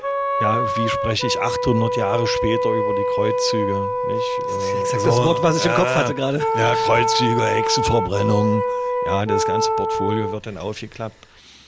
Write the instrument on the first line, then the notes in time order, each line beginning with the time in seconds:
saxophone
0.00 C#5
1.19 B4
6.36 A4
8.11 B4
9.24 A4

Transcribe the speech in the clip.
ja, wie spreche ich 800 Jahre später über die Kreuzzüge, nicht? Das ist exakt so, das Wort, was ich im Kopf hatte gerade. Ja, Kreuzzüge, Hexenverbrennung, ja, das ganze Portfolio wird dann aufgeklappt.